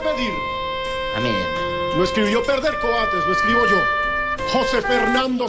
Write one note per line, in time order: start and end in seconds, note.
0.00 2.61 C5
2.65 4.38 D5
4.38 4.81 C5
4.82 5.22 G4